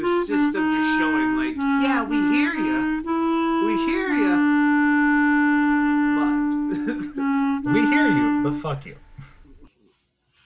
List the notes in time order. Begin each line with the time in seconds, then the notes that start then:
0.00 F4
0.26 D4
0.52 D#4
1.53 C#4
2.06 D4
2.51 D#4
3.03 E4
4.05 D4
7.14 C#4
7.61 D4